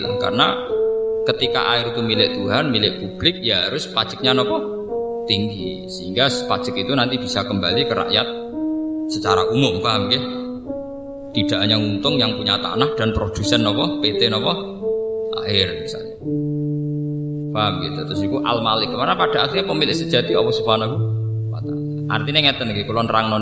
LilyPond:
\new Staff \with { instrumentName = "tuba" } { \time 4/4 \tempo 4 = 86 b4 a4 ais4 b4 | fis2 gis4 ais4 | fis4 b2 ais4~ | ais16 dis'4 a4 b4 cis'8.~ |
cis'16 d'4 b4 a4 d'8.~ | d'16 g4 a2 d8.~ | d2 d'8 cis'8 b8 a8 | g8 e8 a4 a,4 d4 | }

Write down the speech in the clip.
lah. Karena ketika air itu milik Tuhan, milik publik, ya harus pajaknya nopo tinggi. Sehingga pajak itu nanti bisa kembali ke rakyat secara umum, paham ya? Tidak hanya untung yang punya tanah dan produsen nopo PT nopo air misalnya. Paham gitu. Terus itu al malik. Ke mana pada akhirnya pemilik sejati Allah Subhanahu wa taala. Artinya ngeten nggih, kula nerangno